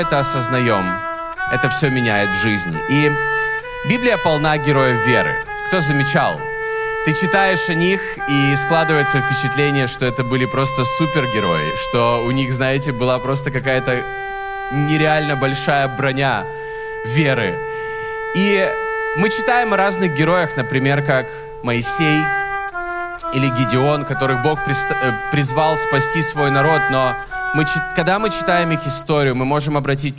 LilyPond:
\new Staff \with { instrumentName = "oboe" } { \time 4/4 \tempo 4 = 66 e'4. fis'8 gis'4 a'4 | b'4 a'4 gis'4 a'4~ | a'4 g'2 c''4~ | c''2 b'4 g'4~ |
g'2 a'2~ | a'1 | g'4 f'8 e'4 fis'8 g'4 | a'4 g'4 fis'4 e'4 | }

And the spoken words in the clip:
это осознаем, это все меняет в жизни. И Библия полна героев веры. Кто замечал? Ты читаешь о них, и складывается впечатление, что это были просто супергерои, что у них, знаете, была просто какая-то нереально большая броня веры. И мы читаем о разных героях, например, как Моисей или Гедеон, которых Бог э, призвал спасти свой народ, но мы, когда мы читаем их историю, мы можем обратить